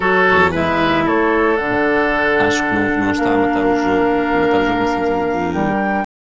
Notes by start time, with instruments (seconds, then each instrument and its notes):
0.00 bassoon F#3, clarinet F#4, oboe A4, flute C#5
0.50 bassoon G#3, clarinet E4, oboe B4, flute E5
1.05 bassoon A3, oboe A4, flute C#5
1.56 bassoon D3, clarinet D4, flute F#5
3.16 bassoon A#3, oboe A#4, flute F5
5.53 bassoon G3, flute G5